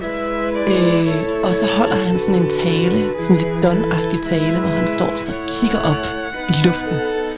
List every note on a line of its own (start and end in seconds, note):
0.00 1.03 G#3
0.00 2.09 E4
0.00 1.05 B4
0.00 0.53 E5
0.54 1.04 D5
1.03 2.09 A3
1.03 3.13 A4
1.03 2.09 C#5
2.09 3.16 D3
2.09 3.14 F#4
2.09 4.22 B4
3.13 4.22 E3
3.13 6.32 E4
3.13 3.66 G#4
3.67 4.20 A4
4.22 5.26 G#3
4.22 5.28 B4
4.22 5.26 E5
5.26 6.31 A3
5.26 6.33 C#5
5.26 7.36 F#5
6.33 7.36 B3
6.33 7.36 D#4
6.33 6.85 B4
6.85 7.36 A4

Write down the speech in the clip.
Øh, og så holder han sådan en tale, sådan lidt donagtig tale, hvor han står sådan og kigger op i luften